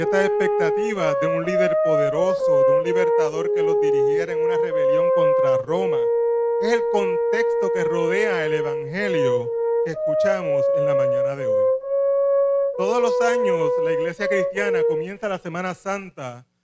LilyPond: \new Staff \with { instrumentName = "horn" } { \time 4/4 \tempo 4 = 127 gis'2 cis''4 dis''4~ | dis''8 cis''8 c''4 ais'4 gis'4~ | gis'4 ais'4 c''2 | ais'1~ |
ais'2. b'4 | ais'4 dis''4 cis''2 | c''4 cis''2 b'4~ | b'2 cis''8. b'16 ais'4 | }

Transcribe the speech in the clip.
estas expectativas de un líder poderoso, de un libertador que los dirigiera en una rebelión contra Roma, es el contexto que rodea el Evangelio que escuchamos en la mañana de hoy. Todos los años la iglesia cristiana comienza la Semana Santa